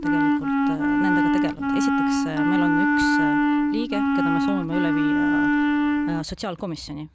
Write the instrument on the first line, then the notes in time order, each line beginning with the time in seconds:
clarinet
0.00 D4
0.39 C#4
0.76 D4
1.57 C#4
2.32 D4
3.87 C#4
4.69 D4